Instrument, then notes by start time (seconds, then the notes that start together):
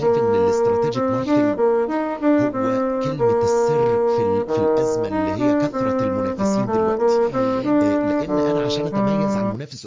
bassoon
0.00 A#3
0.93 C4
1.25 D4
1.56 A#3
1.87 D#4
2.20 D4
2.52 C4
3.18 A#3
4.46 D#3
5.09 D#4
5.38 D4
5.72 C4
6.37 G3
6.66 A3
6.97 A#3
7.32 C4
7.62 D4
8.26 D3
8.91 G3